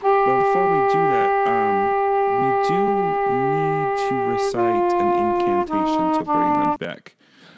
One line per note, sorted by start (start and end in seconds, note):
0.02 4.52 G4
4.52 5.65 F4
5.66 6.22 D#4
6.24 6.76 D4